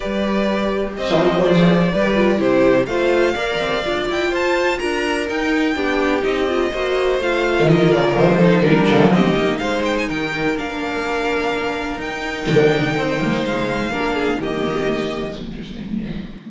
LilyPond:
<<
  \new Staff \with { instrumentName = "violin" } { \time 4/4 \tempo 4 = 125 d''2 dis''4 d''4~ | d''4 c''4 f''2~ | f''8 g''8 a''4 ais''4 g''4~ | g''4 dis''2 f''4 |
dis''8 d''8 c''4 ais'4 dis''4 | f''8 g''16 gis''16 g''4 f''2~ | f''4 g''2. | f''2 dis''2 | }
  \new Staff \with { instrumentName = "violin" } { \time 4/4 b'2 c''2 | b'4 g'4 c''4 d''4~ | d''4 c''4 ais'2 | g'2 c''2 |
ais'4. a'8 ais'8 a'8 g'4 | c''4 ais'2.~ | ais'2. c''4~ | c''4 ais'8 gis'8 g'2 | }
  \new Staff \with { instrumentName = "viola" } { \time 4/4 g'2. gis'4 | g'8 f'8 e'4 f'4 ais'4 | f'2. dis'4 | d'4 dis'8 f'8 fis'4 f'4~ |
f'4. dis'8 d'4 dis'4~ | dis'2 d'2~ | d'4 dis'2.~ | dis'4 d'4 ais2 | }
  \new Staff \with { instrumentName = "cello" } { \time 4/4 g2 c'4 f4 | g4 c4 a4 ais8 c'8 | d'8 e'8 f'4 d'4 dis'4 | b4 c'4 ais4 a4 |
ais4 f4 g4 c'8 ais8 | gis4 dis4 ais2~ | ais4 dis'4 d'4 c'8 ais8 | gis4 ais4 dis2 | }
>>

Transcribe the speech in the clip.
So what does that tell us? What does that tell us? Never give up hope. Don't give up hope, keep. Devotee is more merciful than the Lord. Devotees more merciful than the Lord. Ooh, yes, that's interesting, yeah.